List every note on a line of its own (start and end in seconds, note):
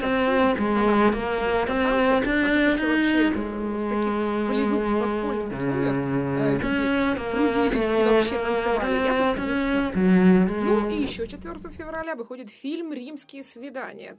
0.00 0.55 C4
0.58 1.13 G#3
1.13 1.67 A#3
1.67 2.22 C4
2.24 2.77 D4
2.77 3.32 D#4
3.34 5.50 G#3
5.50 6.60 C#3
6.62 7.16 C#4
7.16 7.71 A#3
7.74 8.26 A3
8.26 8.81 A#3
8.81 9.36 C4
9.37 9.92 C#4
9.94 10.47 F#3
10.47 11.02 G#3